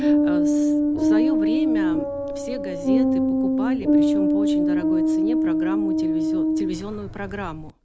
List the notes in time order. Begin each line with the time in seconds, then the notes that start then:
0.00 D4
0.97 D#4
1.94 C#4
2.84 C4
3.84 D4
4.77 D#4